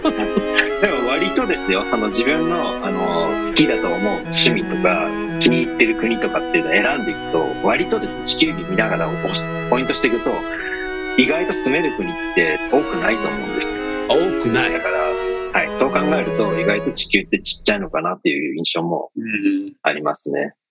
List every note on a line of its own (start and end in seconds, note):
0.00 0.68 C4
0.00 0.35 E4
0.00 1.41 G#4
0.00 0.67 D#5
0.35 0.70 D#4
0.67 1.39 C#4
0.67 2.12 C#4
0.67 1.38 E5
1.40 2.12 A#3
1.40 2.82 F#4
1.40 2.11 F#5
2.11 2.81 B3
2.11 3.17 B3
2.11 2.82 D#5
2.81 3.52 G#3
2.81 3.52 G#4
2.81 3.53 E5
3.17 3.88 E4
3.53 4.24 B3
3.53 3.89 A4
3.53 4.24 F#5
3.89 4.24 D#4
3.89 12.67 B4
4.24 4.59 E3
4.24 7.07 E4
4.24 5.63 G#5
4.61 4.95 F#3
4.95 5.28 G#3
5.28 5.64 E3
5.63 7.05 B3
5.63 8.45 F#5
7.05 8.45 B2
7.05 8.48 D#4
8.45 9.86 E3
8.45 10.58 G#4
8.45 10.57 E5
9.91 10.59 E4
10.58 12.00 D#4
10.58 11.97 F#4
10.58 11.28 F#5
11.30 11.99 A5
11.97 13.38 E4
11.97 12.69 G#5
12.03 12.69 E4
12.67 13.05 A#3
12.67 13.37 C#5
12.67 14.10 F#5
13.05 13.39 G#3
13.39 13.75 A#3
13.39 14.11 D#4
13.39 14.79 G#4
13.77 14.09 C4
14.09 14.45 C#4
14.09 14.81 E4
14.09 15.52 E5
14.45 14.80 B3
14.79 15.51 A#3
14.79 15.53 F#4
14.79 15.50 A#4
15.53 15.88 G#3
15.53 16.94 G#4
15.53 16.95 B4
15.53 16.24 D#5
15.88 16.22 F#3
16.22 16.93 E3
16.22 16.95 C#5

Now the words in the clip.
でも割とですよ、その自分の、あの、好きだと思う趣味とか、気に入ってる国とかっていうのを選んでいくと、割とです、地球儀見ながらポイントしていくと、意外と住める国って多くないと思うんです。多くないだ。から、はい、そう考えると、意外と地球ってちっちゃいのかなっていう印象もうんありますね。